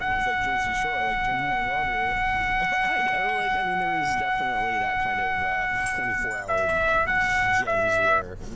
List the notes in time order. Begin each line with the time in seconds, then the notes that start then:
0.00 F#5
6.47 E5
7.06 F#5
7.66 E5